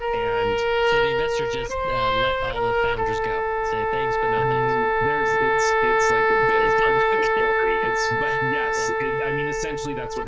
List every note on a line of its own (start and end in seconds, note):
0.00 1.69 A#4
1.69 2.54 C5
2.54 2.96 A#4
2.96 10.25 A4